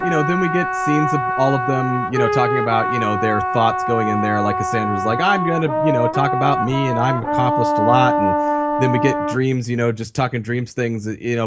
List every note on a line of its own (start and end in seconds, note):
0.00 2.13 F#4
2.14 2.67 G#4
2.70 5.64 F#4
5.67 6.13 D#4
6.13 6.67 F#4
6.69 7.23 E4
7.24 9.37 D4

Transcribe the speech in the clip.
you know, then we get scenes of all of them, you know, talking about you know their thoughts going in there. Like Cassandra's like, I'm gonna you know talk about me and I'm accomplished a lot, and then we get Dreamz, you know, just talking Dreamz things, you know.